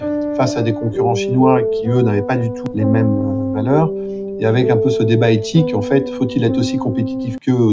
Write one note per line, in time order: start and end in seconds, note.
0.00 0.92 D4
0.94 1.39 G3
1.39 1.84 A3
1.84 2.76 B3
2.78 3.68 C4
3.68 4.61 G3
4.61 5.53 A3
5.54 6.46 B3
6.47 7.38 C4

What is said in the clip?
face à des concurrents chinois qui, eux, n'avaient pas du tout les mêmes euh, valeurs. Et avec un peu ce débat éthique, en fait, faut-il être aussi compétitif qu'eux au